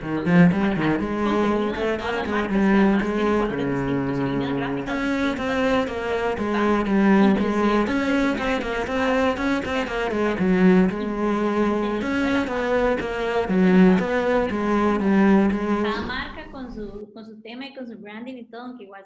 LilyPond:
\new Staff \with { instrumentName = "cello" } { \time 4/4 \tempo 4 = 120 dis8 f8 g8 dis8 gis4. a8 | ais8 gis8 g4 gis4 cis4~ | cis4.~ cis16 cis'4 c'4 ais16~ | ais8. gis4 g4 gis4 cis'16~ |
cis'8. c'8 ais8 c'4 cis'8 c'8 ais16~ | ais16 gis8 fis4 gis2~ gis16 | cis'4 b4 ais4 fis4 | b4 gis4 g4 gis4 | }